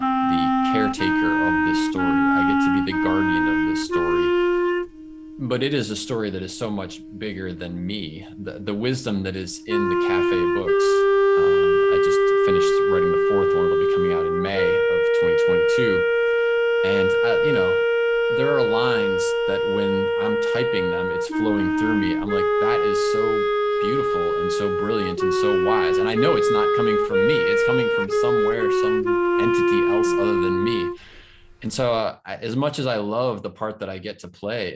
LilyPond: \new Staff \with { instrumentName = "clarinet" } { \time 4/4 \tempo 4 = 62 c'4 dis'4 cis'4 dis'4 | f'4 dis'2.~ | dis'2 f'4 g'4~ | g'2. ais'4~ |
ais'1~ | ais'2 dis'4 gis'4~ | gis'2 fis'4 gis'4 | ais'4 gis'8 fis'8 f'2 | }